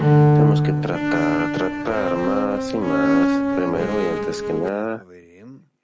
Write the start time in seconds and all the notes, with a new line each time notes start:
0.00 D3
0.93 D4
1.90 C4
2.82 C#4
3.78 G#3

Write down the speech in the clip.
tenemos que tratar, tratar más y más, primero y antes que nada,